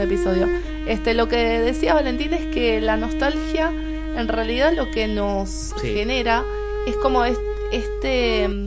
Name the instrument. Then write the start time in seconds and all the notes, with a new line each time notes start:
viola
0.00 F4
0.64 D#4
5.70 G#4
8.20 F#4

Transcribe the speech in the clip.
episodio. Este, lo que decía Valentín es que la nostalgia, en realidad, lo que nos Sí. genera es como es- este,